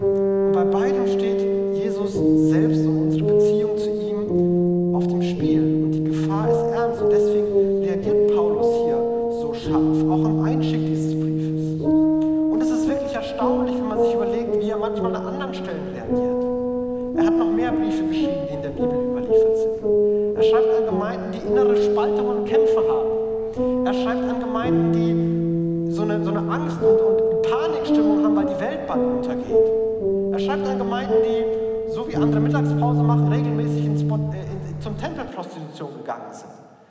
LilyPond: \new Staff \with { instrumentName = "tuba" } { \time 4/4 \tempo 4 = 56 g2 dis4 gis4 | f4 dis4 ais8 gis8 g8 gis8 | ais4 dis2 dis'4 | cis'8 b8 ais8 gis8 fis4 b4 |
e'8 dis'8 cis'8 b8 a8 gis8 a8 fis8 | gis4 a4 b4 e4~ | e4 a4 d'8 cis'8 b8 a8 | g4 a4 d2 | }